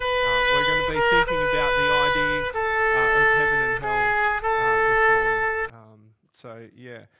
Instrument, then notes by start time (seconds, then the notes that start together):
oboe
0.00 B4
0.94 A#4
1.27 B4
2.53 A4
3.82 G#4
4.42 A4